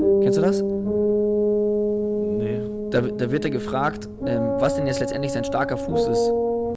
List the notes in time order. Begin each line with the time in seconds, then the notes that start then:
0.00 G3
0.85 G#3
4.21 C#4
5.90 A#3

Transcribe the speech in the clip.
Kennst du das? Nee. Da, da wird er gefragt, ähm, was denn jetzt letztendlich sein starker Fuß ist.